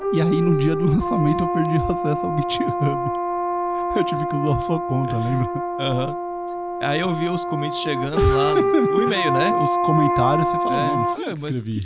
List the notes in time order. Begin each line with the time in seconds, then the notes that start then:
0.00 G4
0.98 F4
8.13 G4
9.14 F4